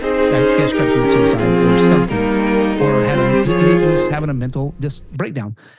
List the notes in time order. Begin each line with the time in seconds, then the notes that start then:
0.00 C4 D#4 G#4 C5
0.36 C#4
0.70 D#4 G4 A#4
1.01 D#3 C#4
1.38 F3 C4 F4 G#4
2.07 G3 A#3 D#4 A#4
2.77 G#3 C5
3.12 G3 C4 F4
3.30 G4
3.44 F3 F4 G#4 C#5
3.79 D#3 C5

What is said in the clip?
I guess tried to commit suicide or something, or had a he, he was having a mental just breakdown,